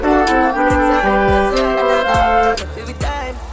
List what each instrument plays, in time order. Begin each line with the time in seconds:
0.00 bassoon D4, clarinet F#4, oboe A4, flute F#5
0.24 bassoon C4, clarinet E4
0.52 bassoon B3, clarinet D4, oboe G4, flute G5
0.77 oboe A4
1.01 bassoon G3, clarinet G4, oboe B4
1.50 bassoon C4, oboe C5, flute E5
1.79 bassoon B3
2.03 bassoon A3, clarinet A4, flute F5